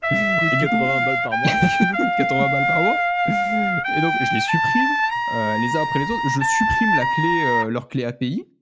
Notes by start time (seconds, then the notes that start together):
0.02 E5
0.65 F5
1.30 G5
1.93 F5
3.84 G5
4.47 A5
5.10 A#5
6.40 A5
7.00 A#5